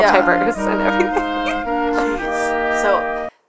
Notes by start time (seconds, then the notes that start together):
0.00 G#3 D4 F4 F5
0.25 F3
0.53 G3 D#4 A#4 D#5
0.84 F5
1.10 G#3 C5
1.63 A#3 D4 A#4
1.91 F4
2.17 D#3 A#3 G4
2.23 D#5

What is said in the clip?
yeah. multiverse and everything. Jeez. So,